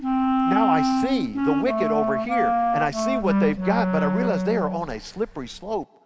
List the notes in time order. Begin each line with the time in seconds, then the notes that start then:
0.00 C4
1.33 C#4
1.64 A3
2.26 A#3
2.91 A3
3.21 G3
3.56 F#3